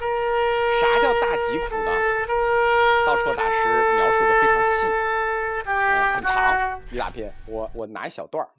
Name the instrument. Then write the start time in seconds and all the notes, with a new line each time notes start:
oboe
0.00 A#4
1.70 A4
2.27 A#4
3.37 A4
5.65 G4
6.23 F#4